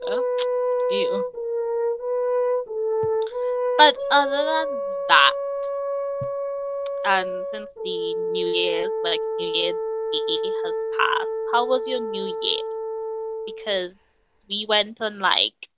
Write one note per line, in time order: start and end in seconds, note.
0.00 1.32 B4
1.34 1.99 A#4
1.99 2.65 B4
2.66 3.31 A4
3.31 3.95 B4
3.95 7.74 C#5
7.76 13.86 A4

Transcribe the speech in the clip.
Uh, ew. But other than that, and since the New Year's, like New Year's Day has passed, how was your New Year? Because we went on like